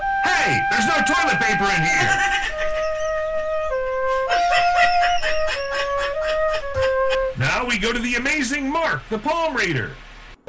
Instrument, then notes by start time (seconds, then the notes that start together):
flute
0.00 G5
2.49 D#5
3.70 C5
4.27 F5
5.20 D#5
5.54 C#5
6.13 D#5
6.60 C#5
6.74 C5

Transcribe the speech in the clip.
Hey, there's no toilet paper in here! now we go to the amazing Mark, the palm reader.